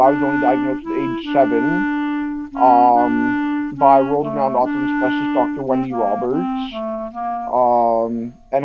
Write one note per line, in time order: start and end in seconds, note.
0.00 0.81 D4
0.81 1.22 E4
1.22 2.48 D4
2.51 2.92 C#4
2.92 3.73 D4
3.73 4.15 C#4
4.20 4.61 A3
4.61 5.65 D4
5.65 5.86 C4
5.88 6.28 A#3
6.28 6.69 C4
6.69 7.11 A3
7.11 7.53 A#3